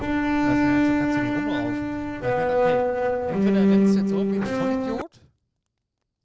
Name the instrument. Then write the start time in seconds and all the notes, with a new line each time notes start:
double bass
0.00 D4
2.22 B3
3.32 G3
4.43 C4